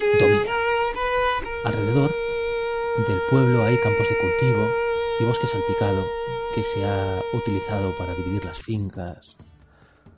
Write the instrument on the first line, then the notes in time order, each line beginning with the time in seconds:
violin
0.00 G#4
0.45 A#4
0.95 B4
1.44 A#4